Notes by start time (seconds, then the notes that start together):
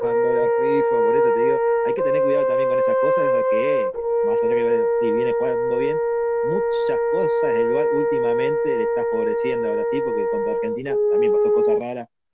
0.00 A#4
1.97 C5
3.94 A#4
10.86 G#4